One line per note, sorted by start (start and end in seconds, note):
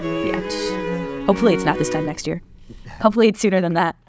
0.00 0.21 E3
0.00 0.43 E4
0.00 1.29 G#4
0.00 0.40 C#5
0.24 0.45 F#3
0.40 0.66 G#3
0.40 0.87 D#4
0.40 1.25 B4
0.68 0.83 F#3
0.83 1.05 F3
0.83 1.72 C#4
1.06 1.27 C#3
1.29 1.70 F#3
1.29 2.14 F#4
1.29 1.72 A#4
1.70 2.13 B2
1.70 2.15 D#4
1.70 2.15 B4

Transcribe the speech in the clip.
yet. Hopefully, it's not this time next year. Hopefully, it's sooner than that.